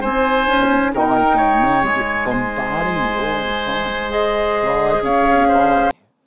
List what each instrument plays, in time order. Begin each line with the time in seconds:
0.00 bassoon C4, clarinet D#4, oboe C5, flute G#5
0.47 bassoon C#4
0.94 bassoon D#4, oboe A#4, flute G5
1.36 oboe C#5
1.83 bassoon G#3, flute G#5
2.30 oboe C5
4.09 clarinet G#4, flute D#5
5.02 bassoon C#4, oboe C#5, flute F5
5.48 oboe C5